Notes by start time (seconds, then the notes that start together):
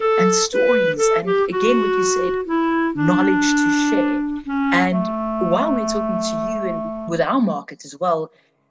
0.00 A4
0.52 B4
0.96 A4
1.24 G4
1.49 F#4
2.45 E4
2.94 D4
4.45 C#4
4.89 A3